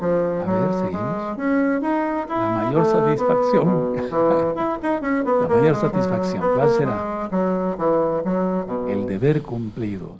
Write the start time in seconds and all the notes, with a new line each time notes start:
0.00 F3
0.45 F#3
0.92 G#3
1.36 C#4
1.81 D#4
2.28 E4
2.74 A3
3.17 B3
3.63 B2
4.10 E3
4.55 E4
4.82 D#4
5.01 C#4
5.24 B3
5.48 A#3
5.71 G#3
5.91 F#3
6.40 B3
6.60 A#3
6.83 G#3
7.31 F#3
7.77 E3
8.24 F#3
8.66 B2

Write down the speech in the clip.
A ver, seguimos. La mayor satisfacción. la mayor satisfacción, ¿cuál será? El deber cumplido.